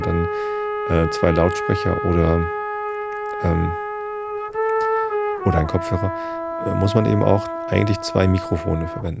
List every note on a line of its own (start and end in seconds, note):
0.00 4.52 G#4
4.53 5.09 A4
5.09 5.38 G#4
5.39 5.64 F#4
5.64 9.04 E4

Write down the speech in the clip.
dann äh, zwei Lautsprecher oder, ähm, oder ein Kopfhörer, äh, muss man eben auch eigentlich zwei Mikrofone verwenden.